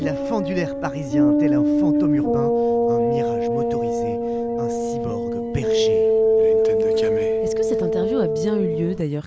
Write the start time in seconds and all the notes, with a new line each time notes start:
0.00 C#4
1.10 D4
2.23 A#3
5.60 A3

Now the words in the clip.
il a fendu l'air parisien tel un fantôme urbain, un mirage motorisé, un cyborg perché. Il a une tête de camé. Est-ce que cette interview a bien eu lieu d'ailleurs